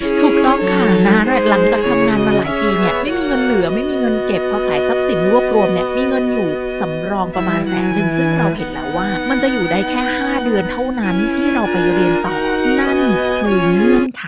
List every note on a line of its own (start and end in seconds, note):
0.00 0.61 C#4
0.00 0.61 E4
0.00 0.58 G#4
0.00 1.20 C#5
0.58 1.22 F#3
0.58 1.84 D#4
0.58 1.19 A4
1.22 1.83 G#3
1.22 2.46 G#4
1.22 1.80 C5
1.80 2.45 C#3
1.80 2.13 E4
1.80 2.11 C#5
2.13 2.43 F#4
2.13 2.44 D#5
2.44 2.75 C#4
2.44 3.05 G#4
2.44 3.69 C#5
2.44 3.05 E5
2.76 3.07 B3
3.05 3.66 A#3
3.05 7.34 F#4
3.05 3.68 F#5
3.66 7.33 B3
3.66 11.64 B4
3.66 7.32 D#5
7.32 7.66 G3
7.32 8.55 E4
7.32 7.63 E5
7.66 7.95 F#3
7.66 7.82 F#5
7.82 8.58 G#5
7.95 8.56 E3
8.55 11.01 B3
8.55 11.00 D#4
8.55 11.02 F#5
11.02 11.63 C#4
11.02 11.63 E4
11.02 12.24 G#5
11.63 12.22 D4
11.63 12.23 F4
11.63 12.84 A#4
12.22 12.83 D#4
12.22 13.46 F#4
12.22 12.87 F#5
12.84 13.45 B3
12.84 13.45 D#5
12.84 14.07 G#5
13.45 14.07 C#4
13.45 14.07 F4
13.45 13.75 C#5
13.78 14.07 G#4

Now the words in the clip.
ถูกต้องค่ะนะคะหลังจากทำงานมาหลายปีเนี่ยไม่มีเงินเหลือไม่มีเงินเก็บพอขายทรัพย์สินรวบรวมเนี่ยมีเงินอยู่ สำรองประมาณแสนหนึ่งซึ่งเราเห็นแล้วว่า มันจะอยู่ได้แค่ 5 เดือนเท่านั้นที่เราไปเรียนต่อ นั่นคือเงื่อนไข